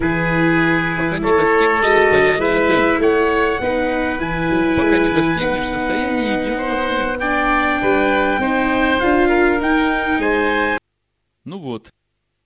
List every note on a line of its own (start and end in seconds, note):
0.00 1.18 E3
0.00 1.79 E4
0.00 1.21 G#4
0.00 1.20 B4
1.22 1.81 A3
1.22 2.39 A4
1.22 1.81 C#5
1.81 2.10 G#3
1.81 2.39 F#4
1.81 2.40 D#5
2.10 2.36 F#3
2.36 2.96 G#3
2.36 3.59 E4
2.36 2.99 B4
2.36 3.00 E5
2.98 3.58 A3
2.98 3.61 C#5
2.98 4.20 F#5
3.60 4.19 B3
3.60 4.19 D#4
3.60 6.57 B4
4.19 4.49 E3
4.19 5.37 E4
4.19 5.40 G#5
4.50 4.80 F#3
4.80 5.09 G#3
5.09 5.39 E3
5.37 7.80 B3
5.37 7.17 D#4
5.37 7.19 F#5
6.57 7.17 C5
7.19 8.40 D4
7.19 7.80 D5
7.19 8.99 G5
7.81 8.38 G3
7.81 8.40 B4
8.38 8.98 C4
8.38 9.00 D#4
8.38 9.29 C5
8.99 9.61 D4
8.99 9.59 F4
8.99 9.59 F5
9.29 10.19 A#4
9.59 10.78 D#4
9.59 10.18 D#4
9.59 10.20 G5
10.18 10.78 G#3
10.18 10.78 C5
10.18 10.78 G#5